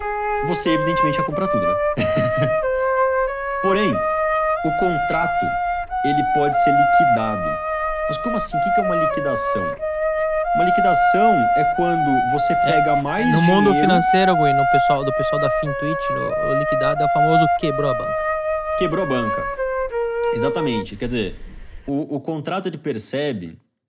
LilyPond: \new Staff \with { instrumentName = "flute" } { \time 4/4 \tempo 4 = 92 gis'4 c''4 d''4 dis''4 | c''4 cis''4 dis''4 f''4~ | f''4 fis''4 f''4 dis''4~ | dis''4 f''8 dis''8 cis''4 dis''4 |
f''2 fis''4 f''4 | gis''4 fis''4 f''4 dis''4 | cis''4 dis''4 f''4 dis''4~ | dis''4 cis''4 c''8 ais'4. | }